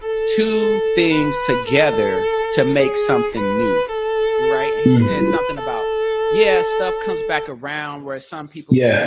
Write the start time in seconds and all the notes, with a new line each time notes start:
0.00 A4
1.10 B4
1.66 A4
2.78 G#4
3.36 B4
3.88 A4
5.00 B4
5.56 A4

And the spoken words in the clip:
two things together to make something new, you're right. And he Mhm. said something about yeah, stuff comes back around where some people Yeah.